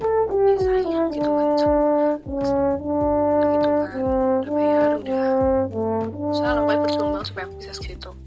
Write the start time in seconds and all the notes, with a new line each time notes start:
0.00 A4
0.29 G4
0.56 F#4
0.84 E4
1.09 D4
2.26 C#4
2.79 D4
3.92 C4
4.45 D4
5.01 C4
5.70 A3
6.12 D4